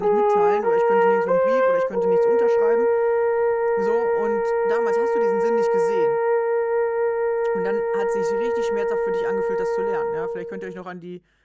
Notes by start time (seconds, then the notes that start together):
0.00 G#4
0.63 A#4
1.27 C5
1.93 A#4